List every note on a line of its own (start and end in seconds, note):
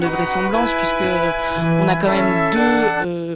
0.00 0.53 D#4
0.00 0.53 F#4
0.00 2.04 B4
0.00 0.51 F#5
0.52 2.55 E4
0.52 1.56 E4
0.52 2.04 G#5
1.56 2.06 E3
2.04 2.54 C#4
2.04 3.05 A4
2.04 2.54 E5
2.54 3.05 D4
2.54 3.05 F#5